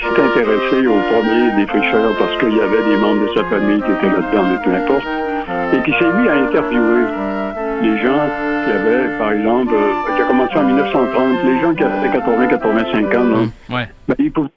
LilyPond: <<
  \new Staff \with { instrumentName = "flute" } { \time 4/4 \tempo 4 = 143 d''4 dis''4 f''4 g''4 | f''4 dis''4 d''2 | c''8 d''8 dis''4 f''2 | g''4 f''8 dis''8 d''4. cis''8 |
d''8 e''2 f''4.~ | f''2. a''4 | g''4 f''4 e''4 a''4 | g''4 f''4 e''4 d''4 | }
  \new Staff \with { instrumentName = "oboe" } { \time 4/4 ais'4 c''4 ais'2 | c''2 ais'2 | gis'4 g'4 c''4 ais'4~ | ais'4 a'4 f'4. e'8 |
f'4 ais'4 a'2~ | a'2. d''4~ | d''4 c''16 b'8. c''2 | b'4 a'4 g'8 a'8 b'4 | }
  \new Staff \with { instrumentName = "clarinet" } { \time 4/4 f'4 g'4 f'4 dis'4 | c'4 f'2.~ | f'4 dis'2 d'4 | dis'8 d'8 c'4 ais4 d'4~ |
d'2 cis'4 d'4~ | d'2. f'4 | d'4 g'2 f'8 e'8 | d'4 c'8 d'8 e'8 f'8 g'4 | }
  \new Staff \with { instrumentName = "bassoon" } { \time 4/4 ais4 c'4 d'4 dis'4 | a2 ais2 | f4 c'8 g8 gis4 ais4 | dis4 f4 ais,4 ais4~ |
ais8 a8 g4 a4 d4~ | d2. d'4 | b4 g4 c'4 f4 | g4 a8 b8 c'4 g4 | }
>>